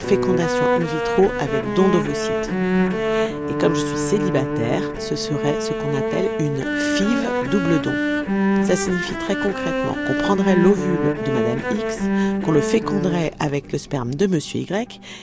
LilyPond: \new Staff \with { instrumentName = "cello" } { \time 4/4 \tempo 4 = 145 b,4 b4 ais4 b8 a8 | gis4 a4 fis4 a4 | d1 | a1 |
d'4 cis'8 b8 cis'4 d'4 | g4 g'8 f'8 e'8 d'8 c'4 | d'4 g4 d4 a4 | b8 a8 g4 a4 d4 | }